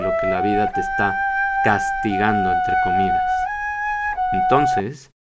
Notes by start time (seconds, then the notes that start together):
0.00 E5
0.34 F#5
0.71 G5
2.08 F#5
3.45 G#5
4.14 F#5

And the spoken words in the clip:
lo que la vida te está castigando entre comidas. Entonces,